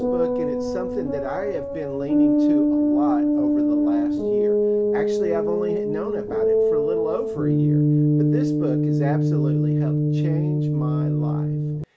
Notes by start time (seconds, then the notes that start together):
0.00 B3
1.05 C#4
2.08 D4
4.17 G#3
6.30 A3
7.35 D3